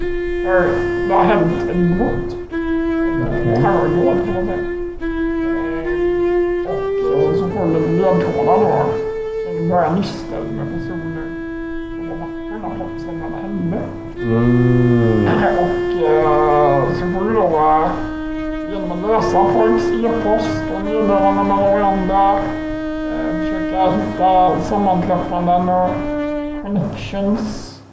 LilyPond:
\new Staff \with { instrumentName = "viola" } { \time 4/4 \tempo 4 = 72 f'2. e'4 | f'2 e'4 f'4 | g'4 a'2. | e'1~ |
e'4 f'2.~ | f'4 dis'2 f'4 | dis'4 d'4 dis'2~ | dis'2. d'4 | }